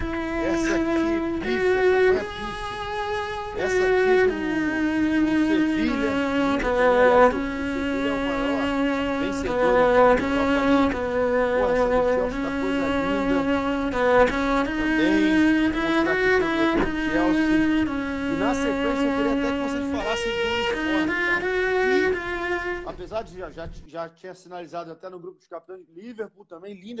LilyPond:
\new Staff \with { instrumentName = "cello" } { \time 4/4 \tempo 4 = 84 e'2 fis'4 gis'4~ | gis'4 fis'4 dis'2~ | dis'16 cis'4 b4 cis'4.~ cis'16~ | cis'4~ cis'16 b4 cis'4 b8.~ |
b4~ b16 cis'2~ cis'16 b8 | cis'8 dis'4. e'8 fis'8 e'8 dis'8~ | dis'4 cis'2. | ais'4 dis'8 f'8 fis'4 f'4 | }